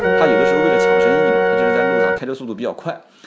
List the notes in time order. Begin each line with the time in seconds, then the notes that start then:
0.00 F#3 A#4 C#5 F#5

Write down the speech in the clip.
它有的时候为了抢生意嘛，它就是在路上开车速度比较快，